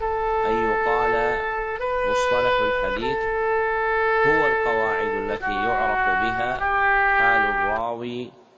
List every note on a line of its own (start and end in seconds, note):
0.00 1.79 A4
1.79 2.99 B4
3.01 5.40 A4
5.40 6.59 F#4
6.59 7.79 G4